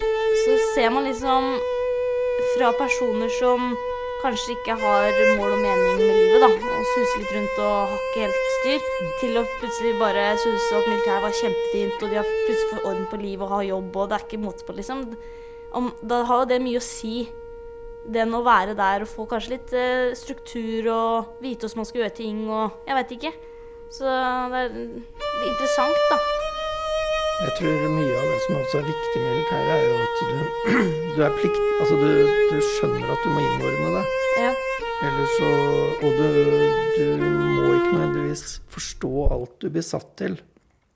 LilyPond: \new Staff \with { instrumentName = "violin" } { \time 4/4 \tempo 4 = 50 a'4 b'2. | c''8 b'8 a'8 b'8 c''2 | ais'2 a'4 ais'4~ | ais'1~ |
ais'1~ | ais'4 d''4 dis''4 c''4 | ais'2 gis'4. ais'8 | c''4 ais'4 a'4 f'4 | }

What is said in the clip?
så ser man liksom fra personer som kanskje ikke har mål og mening med livet, da, og suser litt rundt og har ikke helt styr, til å plutselig bare synes at militæret var kjempefint, og de har plutselig fått orden på livet og har jobb, og det er ikke måte på, liksom. Om, da har jo det mye å si, den å være der og få kanskje litt eh, struktur og vite hvordan man skal gjøre ting, og jeg veit ikke. Så det er, det er interessant, da. Jeg tror mye av det som også er viktig med militæret, er jo at du, du er plikt... Altså, du, du skjønner at du må innordne deg. Ja. Eller så Og du, du må ikke nødvendigvis forstå alt du blir satt til.